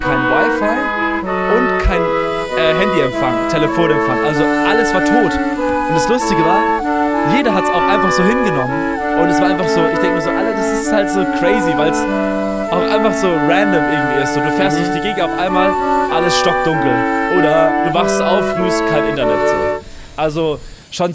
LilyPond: <<
  \new Staff \with { instrumentName = "flute" } { \time 4/4 \tempo 4 = 97 b'2 dis''4 e''4 | dis''4 e''4 cis''4 fis''4~ | fis''4 gis''4 a''4 fis''8 gis''8 | a''4 gis''4. fis''4 e''8~ |
e''4. fis''2 e''8~ | e''4. fis''2~ fis''8~ | fis''4 a''4 g''2 | fis''4 e''2 d''4 | }
  \new Staff \with { instrumentName = "oboe" } { \time 4/4 fis'4 gis'4 a'4 b'4~ | b'2 a'2~ | a'4 b'4 cis''4 a'4 | d''2 a'2~ |
a'2~ a'8 b'4.~ | b'8 a'2.~ a'8~ | a'4 d''8 d'8 d''4 a'4~ | a'4 b'4 cis''4 a'4 | }
  \new Staff \with { instrumentName = "clarinet" } { \time 4/4 dis'4. e'8 fis'4 gis'4 | fis'4 e'2 d'4~ | d'2 e'4 d'8 e'8 | fis'2 e'8 d'4 cis'8 |
d'8 e'8 cis'8 d'2~ d'8~ | d'8 cis'4 d'2~ d'8~ | d'8 e'8 fis'2 e'4 | d'8 e'8 g'8 fis'8 e'4 fis'4 | }
  \new Staff \with { instrumentName = "bassoon" } { \time 4/4 b8 ais8 gis4 fis4 e4 | b4 gis4 a4 d4 | d'8 cis'8 b4 a4 d'4~ | d'8 cis'8 b4 cis'8 d'4 a8 |
b8 cis'8 a8 d'8 cis'8 b8 a8 g8~ | g8 a4 d2~ d8~ | d4 d'8 cis'8 b4 cis'4 | d'4 g4 a4 d4 | }
>>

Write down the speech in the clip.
kein Wi-Fi und kein äh, Handyempfang, Telefonempfang. Also alles war tot. Und das Lustige war, jeder hat es auch einfach so hingenommen. Und es war einfach so, ich denke mir so, Alter, das ist halt so crazy, weil es auch einfach so random irgendwie ist. So, du fährst mhm. durch die Gegend auf einmal, alles stockdunkel. Oder du wachst auf, frühst kein Internet so. Also schon